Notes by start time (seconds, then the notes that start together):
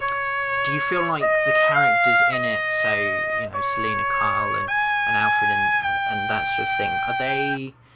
0.00 C#5
1.20 D#5
1.73 F5
2.32 D#5
3.53 C#5
4.67 G#5
5.82 G5